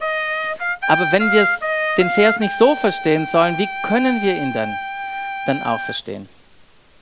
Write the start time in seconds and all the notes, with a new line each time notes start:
0.00 D#5
0.59 F5
0.81 G5
1.19 F5
1.60 D#5
1.99 F5
2.40 G5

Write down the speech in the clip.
Aber wenn wir den Vers nicht so verstehen sollen, wie können wir ihn dann, dann auch verstehen?